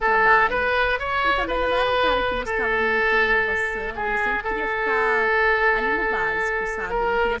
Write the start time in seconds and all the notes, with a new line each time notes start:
0.00 A4
0.50 B4
0.99 C#5
1.47 B4
2.45 A4
3.95 G#4
4.43 A4
6.89 A#4